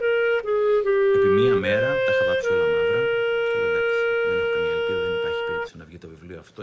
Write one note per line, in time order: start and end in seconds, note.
0.00 0.41 A#4
0.43 0.83 G#4
0.83 1.61 G4
1.61 2.42 C5
2.42 5.66 A#4